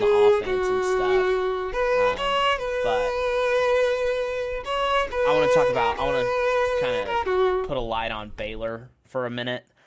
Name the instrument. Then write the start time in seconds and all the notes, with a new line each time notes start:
violin
0.00 G#4
0.45 F#4
1.72 B4
2.17 C#5
2.58 B4
4.65 C#5
5.11 B4
5.73 A#4
5.97 B4
7.05 A#4
7.25 F#4